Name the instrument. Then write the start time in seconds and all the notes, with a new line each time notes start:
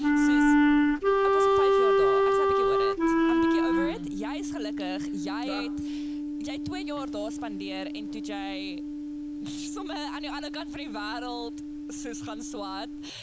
clarinet
0.00 D4
1.01 G4
2.96 E4
3.92 D4